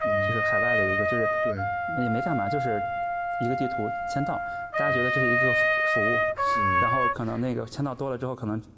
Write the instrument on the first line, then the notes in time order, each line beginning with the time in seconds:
trumpet
0.00 D#5
1.56 F5
4.73 D#5
6.37 C#5